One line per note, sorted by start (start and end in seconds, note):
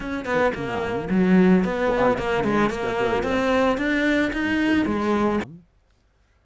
0.00 0.25 C#4
0.25 0.52 B3
0.54 1.08 A#3
1.10 1.64 F#3
1.64 2.17 B3
2.17 2.43 A#3
2.43 2.70 G#3
2.70 3.23 A#3
3.23 3.77 C4
3.77 4.31 D4
4.32 4.85 D#4
4.85 5.39 G#3